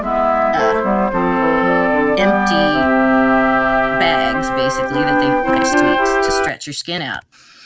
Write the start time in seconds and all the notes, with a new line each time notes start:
0.00 G#3 B3 E4 E5
0.55 A3 C5
0.83 G3 B3
1.11 F3 C4 A4
1.39 E3
1.61 F3 D5
1.92 D3
2.17 G3 B3 G4
2.71 C3 C4 E5
4.33 C4 C5
4.89 B3 D4 G5
5.42 C4 E4 C5
5.69 D4 F4
5.97 E4 G4
6.23 B4